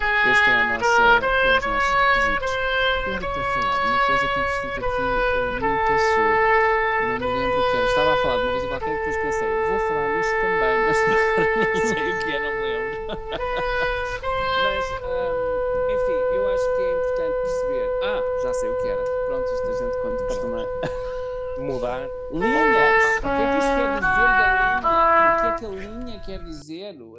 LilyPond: \new Staff \with { instrumentName = "oboe" } { \time 4/4 \tempo 4 = 75 gis'4 ais'8 c''8 cis''4 c''4 | cis''2 b'4 a'4~ | a'4 b'2 a'4~ | a'1~ |
a'8. b'4 c''4 b'4~ b'16~ | b'1~ | b'1 | a'4 cis'4 fis'4 e'4 | }